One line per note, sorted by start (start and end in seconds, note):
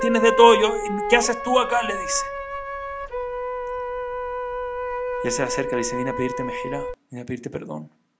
0.00 0.62 C5
0.62 1.22 G#4
1.22 3.08 C#5
3.09 6.94 B4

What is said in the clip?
Tienes de todo. Yo, ¿Qué haces tú acá? Le dice. Y él se acerca, le dice, vine a pedirte mejila, vine a pedirte perdón.